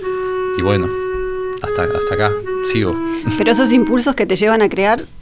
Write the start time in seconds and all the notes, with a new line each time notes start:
0.00 F#4
1.63 G#4
2.42 F#4
2.82 E4
3.20 D#4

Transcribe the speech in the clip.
y bueno, hasta, hasta acá, sigo. Pero esos impulsos que te llevan a crear